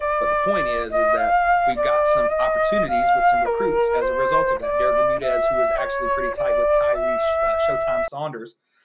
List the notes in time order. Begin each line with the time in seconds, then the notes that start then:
0.00 D5
0.90 D#5
1.17 F5
1.75 D5
2.28 D#5
2.87 F5
3.45 A#4
4.00 C5
4.61 D5
5.21 E5
5.77 C#5
6.36 D5
6.94 E5